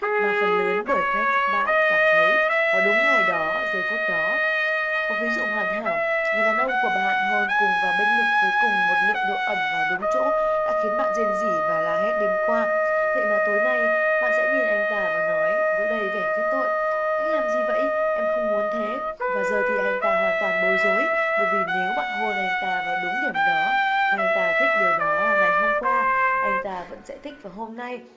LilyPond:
\new Staff \with { instrumentName = "trumpet" } { \time 4/4 \tempo 4 = 72 gis'4 cis''4 dis''4 e''4 | dis''2. e''4 | fis''4 gis''2 fis''4 | dis''1~ |
dis''1~ | dis''2. b'4 | e''2 fis''2 | g''4 e''4 d''4 c''4 | }